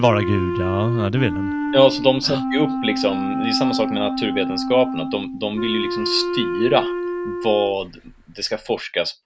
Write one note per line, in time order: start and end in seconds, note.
0.00 1.11 F4
1.12 2.22 D4
2.22 5.53 C4
5.53 7.75 F4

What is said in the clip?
vara Gud, ja. ja det vill den. Ja, så de sätter ju upp liksom, det är samma sak med naturvetenskapen, att de, de vill ju liksom styra vad det ska forskas